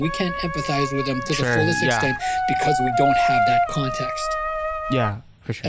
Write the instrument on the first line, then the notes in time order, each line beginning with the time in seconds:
flute
0.00 C#5
1.44 G#5
2.19 F#5
2.92 F5
3.65 D#5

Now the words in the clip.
We can't empathize with them to Sure, the fullest yeah. extent because we don't have that context. Yeah, for sure.